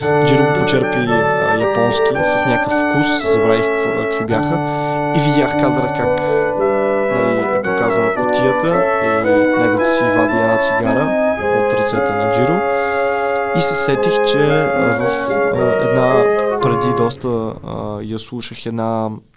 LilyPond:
<<
  \new Staff \with { instrumentName = "trumpet" } { \time 4/4 \tempo 4 = 112 fis''4. g''8 a''4 ais''4 | g''4 fis''4 e''2 | fis''1~ | fis''16 e''2 fis''8 e''8 d''8.~ |
d''16 e''4 fis''4 gis''4 a''8.~ | a''16 gis''2 f''4.~ f''16~ | f''2 gis''4 f''4 | fis''8 f''8 dis''2 cis''4 | }
  \new Staff \with { instrumentName = "horn" } { \time 4/4 a'2 d''2~ | d''4 a'2.~ | a'2.~ a'16 b'8.~ | b'2~ b'16 ais'4 fis'8 b'16~ |
b'16 cis''4 b'2 cis''8.~ | cis''16 dis''4 c''4 cis''4.~ cis''16~ | cis''2 c''4 cis''4~ | cis''2~ cis''8 c''8 gis'4 | }
  \new Staff \with { instrumentName = "trombone" } { \time 4/4 d'2 a'4 g'4 | d'2 cis'2 | d'1~ | d'4~ d'16 cis'8 b8 cis'4 d'8.~ |
d'16 a'4 b8 fis'8 e'4.~ e'16~ | e'16 dis'4 gis'2~ gis'8.~ | gis'1 | cis'4 ais'4 gis'8. fis'16 f'4 | }
  \new Staff \with { instrumentName = "tuba" } { \time 4/4 d4 fis2 g8 a8 | b8 cis'8 d'4 a2 | d2~ d16 d'8 cis'8 b8 a16~ | a16 g2 fis4 b8.~ |
b16 cis'4 dis'4 e'8 dis'8 cis'8.~ | cis'16 c'4 gis4 cis'4.~ cis'16~ | cis'2 gis4 cis'8 c'8 | ais8 gis8 fis4 gis4 cis4 | }
>>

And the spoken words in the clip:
Джиро го почерпи а, японски с някакъв вкус, забравих какви бяха, и видях кадъра как нали, е показана кутията и немец си вади една цигара от ръцете на Джиро и се сетих, че в а, една, преди доста а, я слушах една